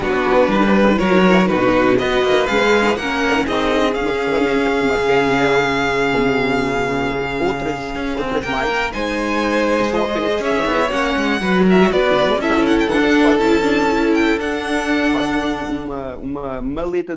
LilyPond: <<
  \new Staff \with { instrumentName = "violin" } { \time 4/4 \tempo 4 = 121 b'2 cis''4 b'4 | dis''4 f''4 fis''4 dis''4 | f''1~ | f''1~ |
f''4 g''4 gis''2 | dis''4 e''4 fis''4. e''8 | d''4 e''8 fis''16 g''16 fis''4 a''4~ | a''8 g''8 fis''2. | }
  \new Staff \with { instrumentName = "violin" } { \time 4/4 fis'4 b'4 ais'4 fis'4 | b'2 ais'4 gis'4~ | gis'1~ | gis'1~ |
gis'4 ais'4 c''2~ | c''4 cis''2 b'8 ais'8 | b'4 a'2.~ | a'1 | }
  \new Staff \with { instrumentName = "viola" } { \time 4/4 d'2 fis'4 dis'4 | fis'4 gis'4 cis'4 dis'4 | cis'1~ | cis'1~ |
cis'2 dis'2 | gis'2 cis'4 fis'4~ | fis'4 e'4 d'4 e'8 d'8 | e'4 d'2. | }
  \new Staff \with { instrumentName = "cello" } { \time 4/4 b4 g4 fis4 b,4 | b8 ais8 gis4 ais4 c'4 | cis'2 cis2~ | cis1 |
cis'8 c'8 ais4 gis2~ | gis4 cis'8 b8 ais8 gis8 fis4 | b4 cis'4 d'4 cis'4~ | cis'4 d'2. | }
>>